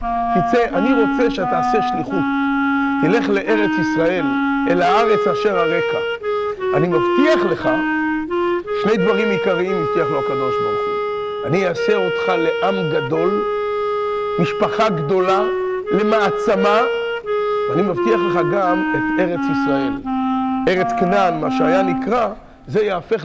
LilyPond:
\new Staff \with { instrumentName = "clarinet" } { \time 4/4 \tempo 4 = 87 ais4 cis'4 b4 cis'4~ | cis'4 dis'4 cis'4 gis'4 | ais'4 gis'8 fis'8 f'4 dis'4 | f'8 gis'8 ais'4 gis'2~ |
gis'4 ais'2 gis'4~ | gis'2 fis'4 gis'4 | ais'4 gis'4 f'4 dis'4 | cis'4 c'4 ais4 c'4 | }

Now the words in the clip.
תצא, אני רוצה שתעשה שליחות. תלך לארץ ישראל, אל הארץ אשר הרקע. אני מבטיח לך, שני דברים עיקריים הבטיח לו הקדוש ברוך הוא. אני אעשה אותך לעם גדול, משפחה גדולה, למעצמה, ואני מבטיח לך גם את ארץ ישראל. ארץ כנען, מה שהיה נקרא, זה יהפך